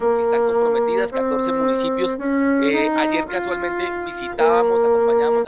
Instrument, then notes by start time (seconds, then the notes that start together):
bassoon
0.00 A#3
1.11 C4
2.18 C#4
2.72 D#4
3.27 F4
4.37 A#3